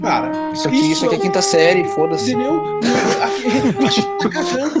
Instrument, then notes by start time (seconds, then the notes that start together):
saxophone
0.00 D#4
1.15 G4
2.29 G#4
2.83 G4
3.41 G#4
3.72 G4
4.31 F4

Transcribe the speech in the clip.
cara. Isso aqui, isso, Isso aqui é é quinta série, foda-se. Entendeu? A gente tá cagando